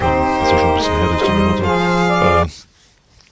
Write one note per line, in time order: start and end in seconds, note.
0.00 0.39 C4
0.00 1.64 D#4
0.00 0.82 G4
0.00 0.80 C5
0.39 0.80 A#3
0.80 1.22 G#3
0.80 2.05 C5
0.80 1.62 D#5
1.25 1.62 G3
1.62 2.43 F3
1.62 2.43 G#4
1.62 2.43 F5
2.08 2.43 D5